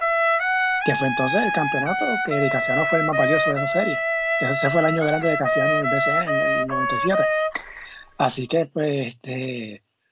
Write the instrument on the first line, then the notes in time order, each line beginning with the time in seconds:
trumpet
0.00 E5
0.39 F#5
0.81 G#5
1.86 F#5
2.29 E5
3.11 D#5
3.55 E5
5.00 F#5
5.22 E5
5.44 D#5
5.83 E5
6.26 D#5
6.69 C#5
7.12 D#5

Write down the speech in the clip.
Que fue entonces el campeonato que de Casiano fue el más valioso de esa serie. Ese fue el año grande de Casiano en el BCN en el 97. Así que, pues, este,